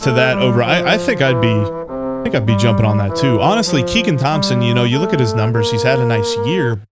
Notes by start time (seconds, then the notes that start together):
0.00 A3
0.30 G3
0.63 F3
1.23 E3
1.87 C3
2.45 G3
3.06 E3
3.64 F3
4.30 G3
4.90 A3
5.53 A#3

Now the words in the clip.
to that over I, I think I'd be think I'd be jumping on that too. Honestly, Keegan Thompson, you know, you look at his numbers, he's had a nice year,